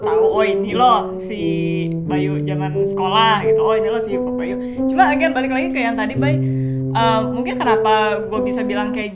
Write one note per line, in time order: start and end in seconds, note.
0.01 0.33 A3
0.33 0.67 G3
0.71 1.38 F#3
1.38 2.05 E3
2.05 2.73 D3
2.73 3.41 G3
3.42 4.10 A3
4.10 4.76 B3
4.76 6.12 C4
6.15 6.99 C3
6.99 7.64 B3
7.64 8.32 A3
8.35 9.02 B3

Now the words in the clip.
tahu oh ini loh si Bayu zaman sekolah gitu. Oh ini loh si Pak Bayu. Cuma again balik lagi ke yang tadi Bay. Uh, mungkin kenapa gue bisa bilang kayak